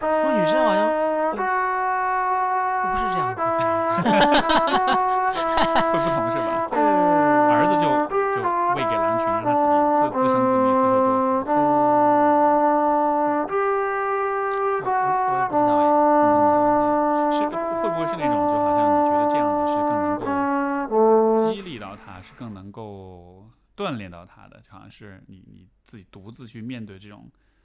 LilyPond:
\new Staff \with { instrumentName = "trombone" } { \time 4/4 \tempo 4 = 89 dis'2 fis'2~ | fis'4 e'4 d'8 e'8 fis'4 | e'2 d'2 | g'8 f'8 e'4 d'4 c'4~ |
c'4 d'2. | g'2 fis'4 d'4~ | d'2 e'4 d'4~ | d'2 cis'4 a4 | }